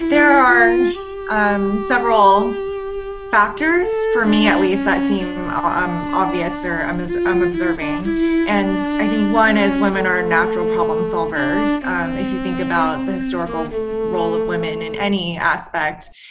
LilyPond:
\new Staff \with { instrumentName = "viola" } { \time 4/4 \tempo 4 = 127 e'4 f'4 g'2~ | g'1 | a'4 d'4 cis'4 d'4~ | d'2. f'4 |
e'8 d'8 e'4 d'2 | cis'4 a2. | d'4 c'2.~ | c'8 ais8 a2. | }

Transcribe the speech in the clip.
there are um, several factors for me at least that seem um, obvious or I'm, I'm observing. And i think one is women are natural problem solvers. Um, if you think about the historical role of women in any aspect